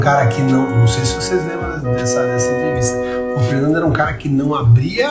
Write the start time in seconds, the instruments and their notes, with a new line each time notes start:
0.00 tuba F#3, trombone C#4, horn A#4, trumpet F#5
1.83 trombone B3, tuba B3, horn F#4, trumpet D#5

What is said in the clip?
cara que não, não sei se vocês lembram dessa, dessa entrevista, o Fernando era um cara que não abria